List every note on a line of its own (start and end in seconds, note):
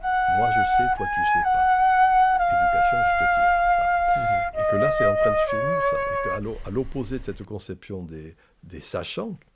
0.00 0.95 F#5
0.97 1.43 G#5
1.43 2.38 F#5
2.38 4.52 F5
4.53 5.47 D#5
5.47 6.42 C#5